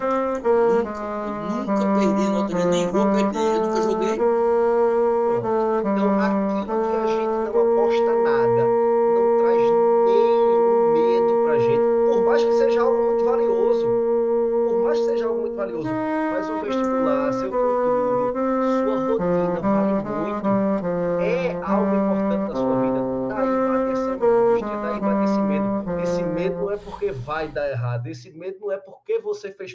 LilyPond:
\new Staff \with { instrumentName = "bassoon" } { \time 4/4 \tempo 4 = 72 c'8 ais8 gis4 g4 f8 g8 | a4 ais4. a8 g4 | a4 ais2.~ | ais1~ |
ais2. dis'4 | c'4 b4 c'4 f8 g8 | gis8 g8 f4 g4 c4 | c'4 ais8 gis8 g4 f4 | }